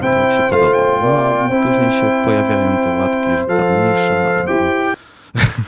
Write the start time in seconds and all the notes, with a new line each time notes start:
0.00 C4 E4 C5 G5
0.51 A3 F4 F5
0.73 G5
1.00 A#3 D5
1.48 C4 E4 C5
3.47 F3 A4 F5
4.46 E4 G4 G5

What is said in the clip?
jak się podoba. No a później się pojawiają te łatki, że tam nisza albo,